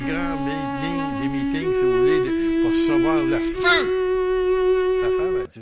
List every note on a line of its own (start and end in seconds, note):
0.00 1.61 C#4
1.62 2.26 F#4
2.26 3.54 E4
3.54 5.45 F#4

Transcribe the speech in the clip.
grands meetings, des meetings, si vous voulez, pour recevoir le feu. Sa femme a dit,